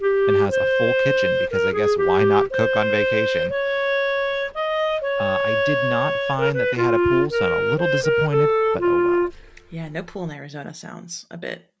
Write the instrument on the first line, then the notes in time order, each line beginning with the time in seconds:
clarinet
0.00 G4
0.48 C5
1.50 A#4
1.72 G#4
1.97 G4
2.50 C5
3.50 C#5
4.54 D#5
5.01 C#5
6.39 A#4
6.53 B4
6.77 F4
7.29 A#4
7.78 C5
8.03 A#4
8.29 A4
8.78 F4